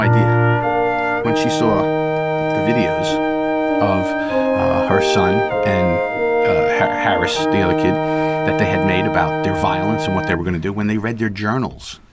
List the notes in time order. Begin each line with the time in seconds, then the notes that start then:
0.00 A#2 D4 F4 A#4
0.60 A#3 A#4 F5
1.23 D#3 D#4 G5
3.09 D#4
3.68 D4
4.27 C4 C5 G#5
4.88 A#3 G4 G5
5.49 G#3 C5 F5
6.11 A#3 A#4
6.72 D4
7.35 D#3 D#4 G5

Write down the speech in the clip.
idea. When she saw the videos of uh, her son and uh, Harris, the other kid, that they had made about their violence and what they were going to do. When they read their journals,